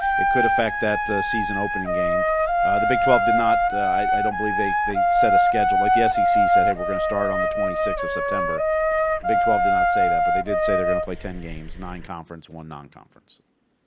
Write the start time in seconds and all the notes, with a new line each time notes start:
0.00 G5
0.63 G#5
1.85 D#5
2.46 F5
3.69 F#5
4.31 G#5
4.94 F5
5.51 F#5
6.13 F5
6.75 D#5
7.97 C#5
8.57 D#5
9.22 F5
10.45 D#5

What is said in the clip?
it could affect that uh, season opening game. Uh, the Big 12 did not, uh, I, I, don't believe they, they set a schedule. Like the SEC said, hey, we're going to start on the 26th of September. The Big 12 did not say that, but they did say they're going to play 10 games, nine conference, one non conference.